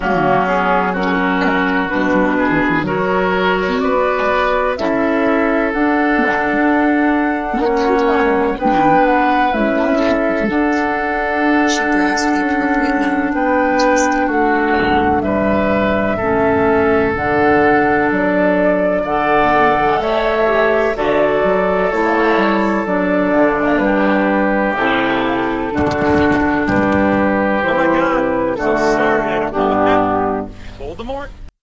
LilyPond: <<
  \new Staff \with { instrumentName = "flute" } { \time 4/4 \tempo 4 = 63 fis'8 gis'8 ais'4 b'4 cis''4 | d''4 e''4 fis''2~ | fis''4 g''8 fis''8 e''4 fis''4~ | fis''2 g''4 fis''4 |
e''2 fis''4 d''4 | fis''4 e''4 d''4 cis''4 | d''4 b'4 a'2 | b'4 c''8 b'8 a'4 g'4 | }
  \new Staff \with { instrumentName = "oboe" } { \time 4/4 cis'4 fis'4. gis'8 ais'4 | b'4 a'2. | cis''4 b'4. a'4.~ | a'2 b'4 fis'4 |
b'4 a'2. | d''4 cis''4 a'2~ | a'4 g'2 fis'4 | g'2 fis'4 d'4 | }
  \new Staff \with { instrumentName = "clarinet" } { \time 4/4 ais8 b8 cis'4 d'4 fis'4~ | fis'4 e'4 d'2 | cis'4 d'4 e'4 d'4~ | d'1~ |
d'4 cis'4 d'2 | a'4. g'8 fis'4 e'4 | d'2 e'4 d'4~ | d'4 e'4 a4 b4 | }
  \new Staff \with { instrumentName = "bassoon" } { \time 4/4 fis2 b,4 fis4 | b4 cis'4 d'2 | ais4 b4 cis'4 d'4~ | d'4 cis'4 b4 a4 |
g4 a4 d4 fis4 | d4 a4 d8 fis8 a8 g8 | fis8 d8 g4 c4 d4 | g4 e8 c8 d4 g,4 | }
>>